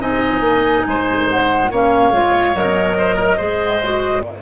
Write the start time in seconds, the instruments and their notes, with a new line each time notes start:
0.00 bassoon C4, clarinet D#4, oboe D#5, flute G#5
0.40 bassoon A#3
0.86 bassoon G#3, oboe C5
1.29 flute F#5
1.70 bassoon A#3, clarinet C#4, oboe C#5, flute F5
2.12 bassoon G#3, clarinet F4
2.54 bassoon F#3, clarinet A#4, flute D#5
2.97 oboe C5
3.15 oboe A#4
3.37 bassoon G#3, clarinet G#4, oboe C5
3.83 clarinet F#4